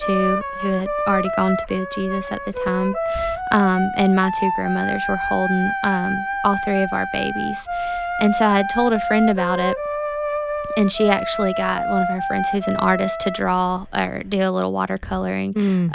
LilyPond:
\new Staff \with { instrumentName = "flute" } { \time 4/4 \tempo 4 = 143 d''4 cis''4 d''4 e''4 | cis''2 b'4 e''4 | fis''2 a''4 g''4~ | g''1~ |
g''2~ g''16 f''4.~ f''16~ | f''16 g''4 f''4 c''4 d''8.~ | d''2 e''2 | f''4 g''4 e''2 | }